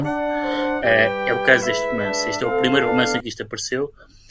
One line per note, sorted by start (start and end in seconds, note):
0.00 0.80 D4
0.00 0.83 D4
0.00 0.43 D5
0.00 0.82 F#5
0.43 0.83 C5
0.82 1.62 G3
0.82 1.63 G4
0.82 2.39 B4
0.82 1.62 G5
1.62 2.42 G#3
1.62 2.02 E4
1.62 2.42 E5
2.02 2.42 D4
2.39 2.82 A3
2.39 2.83 C4
2.39 3.19 A4
2.39 3.20 F5
2.82 3.20 B3
2.82 3.20 D4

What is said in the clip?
Roth. Uh, é o caso deste romance. Este é o primeiro romance em que isto apareceu,